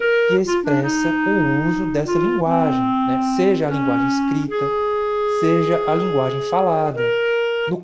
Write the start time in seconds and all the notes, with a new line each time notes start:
0.00 A#4
0.45 F4
0.63 D4
0.82 D#4
2.04 F4
2.44 C4
3.66 C#4
4.48 G#4
6.95 A#4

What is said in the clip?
que expressa o uso dessa linguagem, né? seja a linguagem escrita, seja a linguagem falada. No